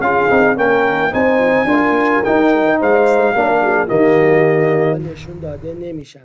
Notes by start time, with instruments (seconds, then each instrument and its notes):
0.00 tuba C#4, trombone F4, horn G#4, trumpet F5
0.29 tuba C4, trombone D#4
0.55 tuba A#3, trombone C#4, horn A#4, trumpet G5
1.11 tuba C4, trombone D#4, horn C5, trumpet G#5
1.64 tuba D4, trombone F4, horn A#4
2.23 trombone D#4, tuba D#4, trumpet G5
2.78 tuba G#3, horn C5, trumpet F5
3.34 tuba A#3, trombone D4, horn A#4
3.61 horn G#4
3.87 tuba D#3, trombone A#3, horn G4, trumpet D#5